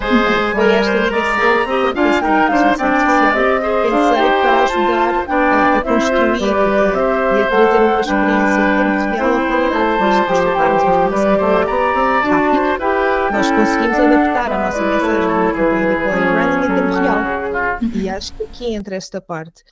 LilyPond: <<
  \new Staff \with { instrumentName = "flute" } { \time 4/4 \tempo 4 = 108 gis''2 ais''4. gis''8 | g''8 f''8 g''4 dis''4 f''8 g''8~ | g''8 a''4 g''4 e''4 d''8~ | d''8 e''4 fis''4 g''4.~ |
g''4. a''4 g''16 a''16 g''4 | d''4 ais''4 a''4 g''4~ | g''4 fis''4 e''8 d''8 cis''4 | b'4 cis''4 a'4 gis'4 | }
  \new Staff \with { instrumentName = "oboe" } { \time 4/4 c''4 ais'8 c''8 d''4 dis''8 f''8 | ais'8 c''8 d''4. c''4.~ | c''4. d''4 c''4 b'8~ | b'8 c''2 b'4.~ |
b'8 c''2.~ c''8 | b'8 c''8 d''4. c''8 b'4 | a'2 b'4. a'8 | gis'2~ gis'8 fis'4 f'8 | }
  \new Staff \with { instrumentName = "clarinet" } { \time 4/4 gis'4 ais'4. gis'8 g'8 f'8 | dis'4 d'4 g'8 gis'4 g'8~ | g'8 f'4 d'4 e'8 f'8 g'8~ | g'4. a'4 d'4.~ |
d'8 e'4. f'8 g'4.~ | g'2 fis'4 g'4 | e'4 d'4 b8 e'4.~ | e'4 cis'2. | }
  \new Staff \with { instrumentName = "bassoon" } { \time 4/4 gis4 g4 gis8 ais8 c'8 d'8 | dis'8 d'8 c'8 b8 c'4 d'8 dis'8 | e'8 f'4 b4 c'4 g8~ | g8 c'4 a4 g4.~ |
g8 c'8 b8 a8 g8 f8 e8 f8 | g8 a8 b8 c'8 d'4 e'4 | cis'4 d'4 gis4 a4 | e4 f4 fis4 cis4 | }
>>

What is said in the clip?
Uhum. Uh, foi esta ligação que, quando pensei na inteligência artificial, pensei para ajudar uh, a construir e a trazer uma experiência em tempo real ao candidato, porque se nós tratarmos a informação de um modo rápido, nós conseguimos adaptar a nossa mensagem de uma campanha de employer branding em tempo real. Uhum. E acho que aqui entra esta parte.